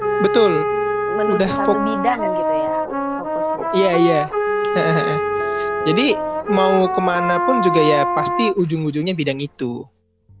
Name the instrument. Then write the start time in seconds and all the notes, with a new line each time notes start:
trombone
0.00 G#4
1.46 C#4
2.17 D#4
2.89 C#4
3.23 D#4
3.60 E4
3.92 F#4
4.32 G#4
6.08 D#4
6.45 G#4
6.82 F#4
7.13 F4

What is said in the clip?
betul menuju udah satu bidang gitu ya fokusnya. iya iya jadi mau ke mana pun juga ya pasti ujung-ujungnya bidang itu